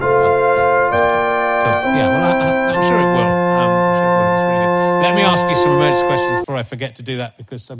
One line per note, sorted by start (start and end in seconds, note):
0.00 0.91 A3
0.00 1.82 F4
0.00 0.91 C5
0.00 0.91 F5
0.91 1.83 A#3
0.91 1.83 D5
0.91 2.73 G5
1.82 2.75 C4
1.82 2.74 E4
1.82 6.44 C5
2.73 5.52 F3
2.73 6.43 F4
2.73 6.42 A5
5.55 6.44 F4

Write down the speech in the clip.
I'd, yeah, of course I'd love that. Cool. Yeah. Well, I, I, I'm sure it will. Um, I'm sure it will. It was really good. Let me ask you some emergency questions before I forget to do that because I'm